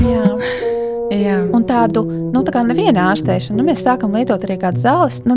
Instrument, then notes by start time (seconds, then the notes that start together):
tuba
0.02 B3
0.60 A#3
1.18 G#3
1.46 F#3
1.76 E3
2.37 F#3
2.66 E3
2.95 D#3
3.22 B2
3.53 F#3
4.70 B2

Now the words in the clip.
Jā. Jā. Un tādu, nu, tā kā neviena ārstēšana, nu, mēs sākam lietot arī kādas zāles, nu,